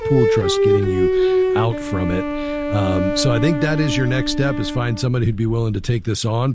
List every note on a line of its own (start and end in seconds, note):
0.00 0.41 A4
0.41 0.82 G4
0.82 1.67 F#4
1.70 5.08 D4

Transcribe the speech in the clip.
pool trust, getting you out from it. Um, so I think that is your next step is find somebody who'd be willing to take this on.